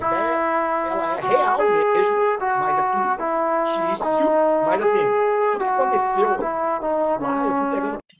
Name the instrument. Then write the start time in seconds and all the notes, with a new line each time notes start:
trombone
0.00 E4
1.21 F#4
1.58 G#4
2.40 F#4
3.19 E4
4.03 D#4
4.80 G#4
5.59 F#4
6.41 E4
6.81 D#4
7.19 C#4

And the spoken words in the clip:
ideia ela é real mesmo, mas é tudo fictício, mas assim, tudo que aconteceu lá, eu fui pegando